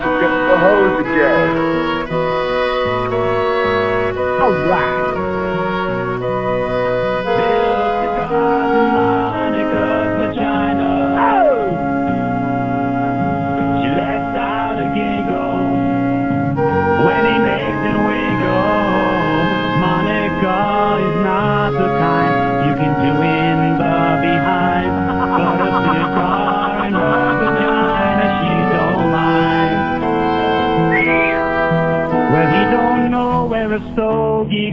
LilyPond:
<<
  \new Staff \with { instrumentName = "flute" } { \time 4/4 \tempo 4 = 58 b'4. cis''8 dis''4 e''4 | dis''4 cis''4 dis''4 f''4 | fis''4 dis''4 f''2~ | f''1 |
g''4 gis''2. | dis''4 f''4 fis''4 f''4 | fis''2 d''2 | g''4 fis''4 e''4 fis''4 | }
  \new Staff \with { instrumentName = "oboe" } { \time 4/4 fis'4 gis'8 ais'8 b'4 cis''4 | b'4 ais'4 b'2 | ais'4 gis'2.~ | gis'1 |
ais'4 c''2.~ | c''4 cis''4 ais'4 gis'4 | ais'2 fis'4 g'8 a'8 | b'4 c''4 g'4 a'4 | }
  \new Staff \with { instrumentName = "clarinet" } { \time 4/4 dis'4 e'4 fis'2~ | fis'2. gis'4 | cis'4 dis'4 cis'2~ | cis'1~ |
cis'4 dis'2. | gis'2 cis'2~ | cis'2 d'8 cis'8 b4 | e'2. dis'4 | }
  \new Staff \with { instrumentName = "bassoon" } { \time 4/4 b4 e4 b4 ais4 | b4 fis4 b4 ais8 gis8 | ais4 c'4 cis'2 | cis2. cis'4 |
ais4 gis2.~ | gis4 cis'2 cis4 | fis2 b8 a8 g8 fis8 | e4 a4 b2 | }
>>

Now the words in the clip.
it gets the hose again. All right. Bill cigars in Monica's vagina. Oh! She lets out a giggle when he makes it wiggle. Monica is not the kind you can do in the behind, but a cigar in her vagina she don't mind. Well, he don't know where a stogie